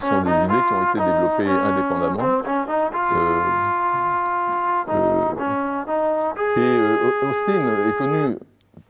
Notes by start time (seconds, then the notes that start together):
0.01 C#4
0.26 D#4
0.49 F4
0.97 D#4
1.45 C#4
2.20 C4
2.45 C#4
2.67 D#4
2.92 F4
4.87 D#4
5.38 C#4
5.86 D#4
6.36 G#4